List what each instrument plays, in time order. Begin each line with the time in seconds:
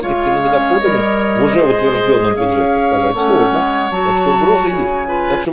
0.00 bassoon G#3, clarinet F4, oboe C#5, flute F5
0.39 clarinet C#4
0.79 bassoon G3, clarinet A#4, flute D#5
1.55 bassoon G#3, clarinet G#4, oboe C5
2.35 bassoon C#4, oboe C#5, flute F5
3.12 bassoon A3, clarinet C#4, flute F#5
3.51 bassoon G#3
3.90 bassoon F#3, clarinet F#4, flute A5
4.68 bassoon C#3, flute G#5
5.06 clarinet F4, oboe B4